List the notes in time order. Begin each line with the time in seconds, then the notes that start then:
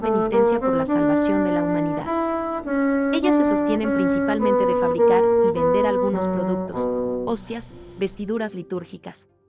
0.00 A3
0.31 A#3
0.60 C4
0.86 D4
2.04 E4
2.65 C#4
3.21 D4
3.81 C#4
4.38 B3
4.96 A#3
5.53 B3
6.11 F#3
6.72 B2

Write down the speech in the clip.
penitencia por la salvación de la humanidad. Ellas se sostienen principalmente de fabricar y vender algunos productos, hostias, vestiduras litúrgicas,